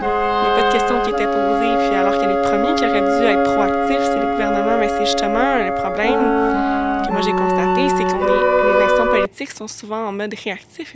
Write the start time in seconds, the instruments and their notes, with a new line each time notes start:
0.00 bassoon G#3, clarinet G#4, oboe C5, flute F#5
1.09 bassoon C#4, oboe C#5, flute F5
6.00 bassoon A3, clarinet C#4, flute F#5
6.52 bassoon G#3
7.08 bassoon F#3, clarinet F#4, flute A5
8.19 bassoon B3, oboe B4, flute D5